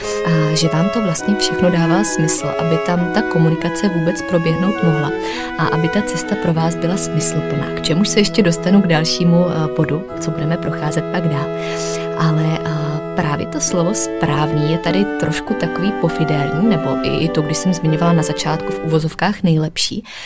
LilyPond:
<<
  \new Staff \with { instrumentName = "clarinet" } { \time 4/4 \tempo 4 = 101 dis''4 e''4 fis''4 gis''4 | e''4 fis''4 gis''2 | fis''8. a''16 fis''2 e''4~ | e''2. dis''4~ |
dis''4 e''2.~ | e''1~ | e''4 fis''4 g''4 f''4 | e''4 d''4 c''4 b'4 | }
  \new Staff \with { instrumentName = "violin" } { \time 4/4 c''4 cis''4 b'2 | cis''4 b'2 cis''4~ | cis''8 a'8 b'4. a'8 gis'4~ | gis'2 b'2~ |
b'1~ | b'2. a'4~ | a'2 g'2~ | g'2 a'4 g'4 | }
  \new Staff \with { instrumentName = "viola" } { \time 4/4 gis'2 fis'4 e'8 fis'8 | gis'4 fis'4 e'2~ | e'2 dis'4 b4~ | b2 gis'4 fis'4~ |
fis'4 gis'2.~ | gis'2. e'4~ | e'4 d'2. | c'4 d'2. | }
  \new Staff \with { instrumentName = "tuba" } { \time 4/4 gis4 cis'4 dis'4 e'8 dis'8 | cis'4 dis'4 e'8 dis'8 cis'8 b8 | a8 fis8 b8 a8 b4 e4~ | e2. b4~ |
b4 e2.~ | e2. cis'4~ | cis'4 d'4 b2 | c'4 b4 fis4 g4 | }
>>